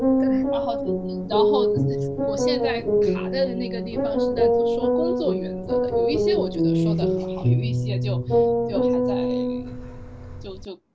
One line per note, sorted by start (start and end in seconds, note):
0.00 0.43 C4
0.43 0.85 C#4
0.85 1.29 F#3
1.31 1.75 G#3
1.75 2.17 C#3
2.17 2.38 C#4
2.38 2.59 B3
2.59 2.81 A#3
2.86 3.04 G#3
3.04 3.92 F#3
3.95 4.13 C#4
4.13 4.35 B3
4.37 4.81 A#3
4.81 5.24 B3
5.24 5.68 F#3
5.68 5.90 B3
5.91 6.13 A#3
6.13 6.34 G#3
6.34 6.55 F#3
6.55 6.99 E3
7.00 7.43 F#3
7.43 8.30 B2
8.30 8.73 A#3
8.74 9.62 B3